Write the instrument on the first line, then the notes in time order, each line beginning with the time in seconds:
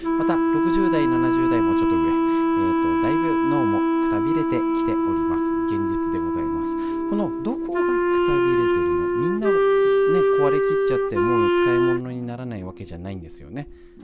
clarinet
0.00 E4
7.71 F4
9.41 G4
11.13 F4